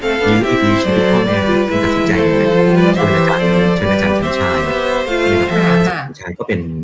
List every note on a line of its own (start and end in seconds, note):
0.00 0.19 A3
0.00 0.20 C4
0.00 0.40 A4
0.00 0.43 F5
0.19 0.40 B3
0.19 0.41 D4
0.40 0.84 C4
0.40 0.86 E4
0.40 0.61 G4
0.40 0.84 E5
0.65 1.25 C5
0.84 1.25 F#3
0.84 1.27 A4
0.84 1.68 D5
1.25 1.68 G3
1.25 1.46 G4
1.25 2.10 B4
1.46 1.67 F4
1.67 2.09 G#3
1.67 2.52 E4
1.67 2.13 E5
2.09 2.30 A3
2.09 2.74 A4
2.09 2.77 C5
2.30 2.51 G3
2.54 2.96 F3
2.54 2.96 F4
2.74 2.93 B4
2.74 2.95 D5
2.93 3.35 E3
2.93 3.36 G4
2.93 3.78 C5
2.93 3.37 E5
3.35 3.77 F3
3.35 3.79 A4
3.35 4.21 D5
3.81 4.24 G3
3.81 5.08 G4
3.81 4.21 B4
4.21 4.63 C4
4.21 5.90 C5
4.21 5.06 E5
4.63 5.05 B3
5.05 5.47 A3
5.05 5.50 F4
5.05 5.48 F5
5.48 5.90 F3
5.48 5.90 A4
5.48 5.90 E5